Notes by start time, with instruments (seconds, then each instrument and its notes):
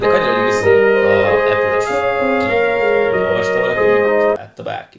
0.00 tuba G#3, trombone G#4, horn C5, trumpet D#5
0.62 tuba G3, horn A#4, trombone A#4
0.94 horn C5
1.26 tuba G#3, trombone G#4
1.86 tuba C#4, horn C#5, trumpet F5
2.19 tuba C4
2.48 tuba A#3, trombone A#4
2.79 tuba G#3
3.12 tuba F#3, trumpet D#5
3.74 tuba G#3, trombone G#4, horn C5
4.06 trombone D#4